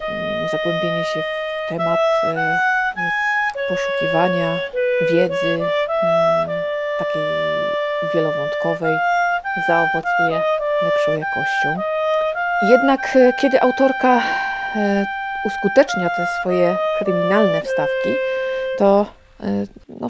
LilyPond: \new Staff \with { instrumentName = "clarinet" } { \time 4/4 \tempo 4 = 102 dis''2. e''4 | fis''4 gis''4 cis''2 | b'4 cis''8 d''8 e''4 d''4~ | d''2. f''4 |
g''4 f''8 dis''8 d''4 g''4 | dis''4 f''4 g''2~ | g''2. f''4 | dis''4 d''4 c''2 | }